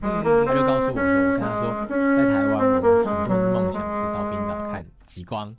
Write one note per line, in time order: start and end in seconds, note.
0.02 0.23 G#3
0.23 0.45 A#3
0.45 0.92 C4
0.95 1.40 C#4
1.40 1.86 G#3
1.88 2.58 C#4
2.58 2.81 C4
2.82 3.04 A#3
3.04 3.27 G#3
3.28 3.72 F#3
3.72 4.78 G#3